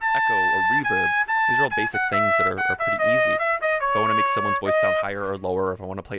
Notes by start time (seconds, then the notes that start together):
0.00 A5
0.83 G#5
1.27 A5
1.70 G#5
1.93 F#5
2.11 E5
2.57 F#5
2.78 E5
2.98 D#5
3.38 E5
3.61 D#5
3.80 C#5
4.65 D#5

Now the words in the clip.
echo or reverb. These are all basic things that are, are pretty easy. If I want to make someone's voice sound higher or lower, if I want to play